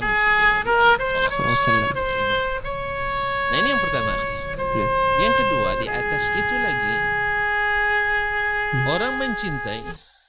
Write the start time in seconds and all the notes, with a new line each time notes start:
0.01 G#4
0.65 A#4
0.98 C5
1.30 C#5
1.94 C5
2.64 C#5
4.57 C5
5.85 G#4